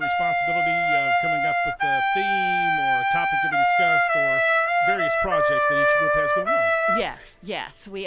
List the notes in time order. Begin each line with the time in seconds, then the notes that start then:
0.00 F5
1.79 G5
3.51 F5
4.09 E5
4.67 F5
4.98 E5
5.30 D5
6.45 E5